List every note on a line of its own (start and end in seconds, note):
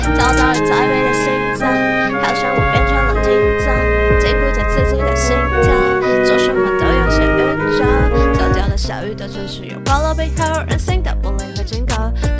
0.00 0.54 D#3
0.00 1.57 D#4
0.00 0.54 A#4
0.00 0.52 G5
0.53 1.58 G#3
0.53 1.58 C5
0.53 1.58 G#5
1.58 2.11 C4
1.58 5.50 G#4
1.58 2.09 D#5
1.58 2.11 G5
2.09 2.60 C#4
2.09 3.13 C#5
2.09 3.14 F5
2.60 3.12 C#3
3.14 4.97 G#3
3.14 4.98 C5
3.14 4.96 D#5
4.98 5.22 C#4
4.98 6.01 C#5
4.98 5.50 E5
5.22 5.48 B3
5.50 6.05 A#3
5.50 7.05 F#4
5.50 6.02 F#5
6.01 6.54 B3
6.01 6.53 B4
6.01 6.54 D#5
6.54 6.79 F#3
6.54 7.84 A#4
6.54 7.05 C#5
6.79 7.05 E3
7.05 7.60 D#3
7.05 7.57 G4
7.05 7.57 D#5
7.57 8.10 G#3
7.57 8.10 D#4
7.57 8.10 B4
7.85 8.37 G#4
8.10 8.62 A#3
8.10 8.64 C#4
8.10 8.63 C#5
8.38 8.64 F#4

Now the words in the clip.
跳到了台北的心脏，好像我变成了听障，听不见自己的心跳，做什么都有些预兆。逃掉了小雨的城市，又跑了背后任性的玻璃会警告，